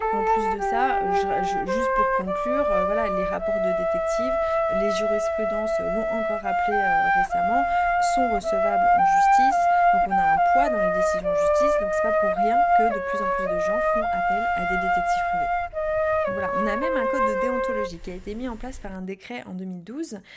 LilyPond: \new Staff \with { instrumentName = "flute" } { \time 4/4 \tempo 4 = 107 a'4 g'2 c''4 | d''2 e''2~ | e''2.~ e''8 f''8 | g''4 f''2 e''8 f''8 |
g''4 f''4 g''8 f''8 dis''4 | d''4 dis''4 f''4 cis''4 | dis''4 f''2. | dis''4 cis''4 c''2 | }